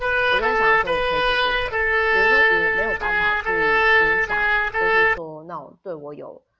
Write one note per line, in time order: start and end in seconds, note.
0.00 0.41 B4
0.41 0.84 A4
0.86 1.71 B4
1.71 3.00 A4
3.00 3.43 G#4
3.44 4.27 A4
4.27 4.70 G#4
4.73 5.16 A4